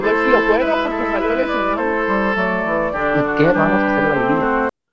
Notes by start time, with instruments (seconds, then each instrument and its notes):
0.00 bassoon A3, clarinet E4, oboe A4, flute C5
0.59 bassoon G#3, oboe B4, flute E5
0.90 oboe A4
1.19 oboe B4
1.47 flute D5
1.76 bassoon A3, oboe A4, flute C5
2.07 bassoon G3
2.34 bassoon F#3, clarinet A3, flute D5
2.65 bassoon E3
2.92 bassoon D3, clarinet D4, oboe G4
3.24 oboe F#4
3.53 bassoon G3, oboe G4, flute B4
4.12 bassoon A3, clarinet C4, flute C5
4.40 oboe F#4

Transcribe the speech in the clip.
A ver si lo juega porque salió lesionado. ¿Y qué vamos a hacer en la liguilla?